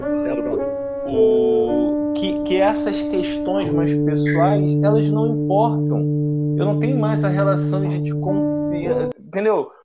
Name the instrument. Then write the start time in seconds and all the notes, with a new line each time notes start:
tuba
0.00 D4
0.56 C#4
1.13 A3
1.67 D4
3.64 D3
8.26 D4
8.84 B3